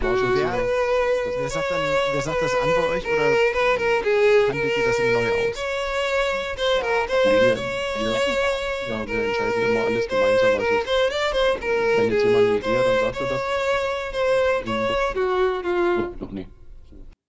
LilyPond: \new Staff \with { instrumentName = "violin" } { \time 4/4 \tempo 4 = 119 fis'4 b'2 cis''4~ | cis''8 b'4. ais'4 b'8 ais'8 | gis'4 ais'2 cis''4~ | cis''4 c''8 ais'8 c''4 cis''4~ |
cis''2 ais'2 | c''4 ais'8 c''8 d''8 c''8 ais'4 | gis'4 c''4 cis''2 | c''4 cis''4 fis'4 f'4 | }